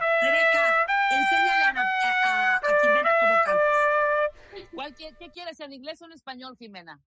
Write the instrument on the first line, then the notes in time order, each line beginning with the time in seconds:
trumpet
0.00 E5
0.87 G5
1.75 F#5
2.62 D5
3.04 E5
3.46 D5